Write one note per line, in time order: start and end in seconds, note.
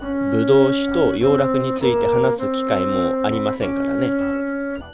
0.00 1.20 C#4
1.21 1.81 C4
1.81 2.37 A#3
2.37 3.57 C4
3.60 4.80 C#4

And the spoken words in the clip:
ブドウ酒と洋楽について話す機会もありませんからね